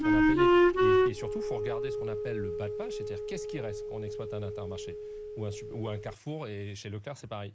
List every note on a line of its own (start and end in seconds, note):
0.00 0.35 D#4
0.35 0.71 F4
0.74 1.08 F#4
1.08 6.14 G#4